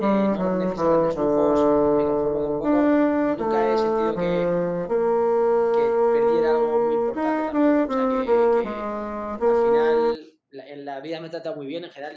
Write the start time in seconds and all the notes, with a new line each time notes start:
0.00 G3
0.37 F#3
0.76 E3
1.14 D3
2.62 D4
3.38 A3
4.14 F3
4.88 A#3
7.14 D#4
7.52 D4
7.88 C4
8.26 A#3
8.63 G#3
9.39 A#3